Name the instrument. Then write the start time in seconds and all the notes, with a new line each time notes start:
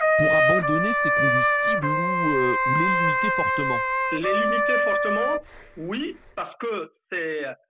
trumpet
0.00 D#5
0.62 D5
1.82 C5
4.23 D5